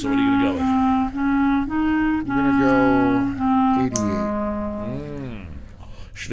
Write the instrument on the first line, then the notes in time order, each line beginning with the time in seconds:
clarinet
0.00 C#4
0.54 C4
1.12 C#4
1.66 D#4
2.25 C#4
3.35 C4
3.88 G#3